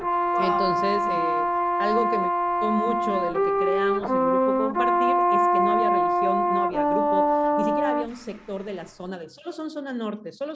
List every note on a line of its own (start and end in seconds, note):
0.00 3.34 F4
3.34 4.01 G4
4.07 4.74 C4
4.74 6.73 F4
6.73 8.07 D4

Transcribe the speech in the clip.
Entonces, eh, algo que me mucho de lo que creamos en Grupo Compartir es que no había religión, no había grupo, ni siquiera había un sector de la zona de solo son zona norte, solo